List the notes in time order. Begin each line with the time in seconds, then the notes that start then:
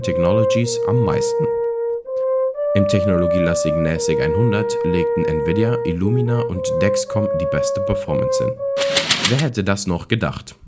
0.00 C5
0.62 A#4
2.05 C5
2.54 D5
3.94 A#4
6.01 G#4
6.26 A#4
6.54 C5
7.05 C#5
8.06 C5
8.56 C#5